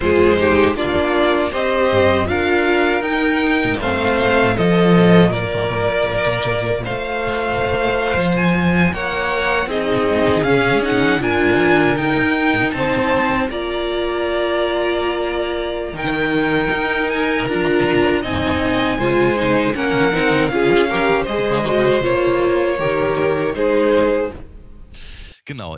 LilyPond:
<<
  \new Staff \with { instrumentName = "violin" } { \time 4/4 \tempo 4 = 79 c''4 d''4 dis''4 f''4 | g''4 f''4 dis''4 d''4~ | d''4 f''2 gis''8. fis''16~ | fis''8. dis''4 f''8 fis''8 gis''4 g''16~ |
g''8. a''4 ais''2~ ais''16~ | ais''4 g''4. gis''8 ais''4 | gis''2 fis''4 f''4 | dis''4 cis''2 c''4 | }
  \new Staff \with { instrumentName = "violin" } { \time 4/4 gis'8 g'8 f'4 c''4 ais'4~ | ais'4 c''4 a'4 ais'4~ | ais'4 c''2~ c''8. cis''16~ | cis''8. gis'2 ais'4~ ais'16~ |
ais'8. c''4 d''2~ d''16~ | d''4 ais'2. | dis''4 c''4 ais'4 gis'8 ais'8 | c''2 ais'4 gis'4 | }
  \new Staff \with { instrumentName = "viola" } { \time 4/4 f'8 dis'8 d'4 g'4 f'4 | dis'4 c'4 f'2~ | f'1~ | f'8. dis'4 cis'8 dis'8 f'4 dis'16~ |
dis'4.~ dis'16 f'2~ f'16~ | f'4 dis'2 f'4 | dis'4 f'8 dis'8 cis'8 dis'8 f'8 g'8 | gis'8 fis'8 f'4 g'4 dis'4 | }
  \new Staff \with { instrumentName = "cello" } { \time 4/4 gis4 ais4 c'4 d'4 | dis'4 a4 f4 ais4~ | ais4 a4.~ a16 f4 ais16~ | ais8. c'4 cis'4 d'4 dis'16~ |
dis'8. c'4 ais2~ ais16~ | ais4 dis4 dis'4 d'4 | c'4 gis4 ais8 c'8 cis'4 | gis4 ais4 dis4 gis4 | }
>>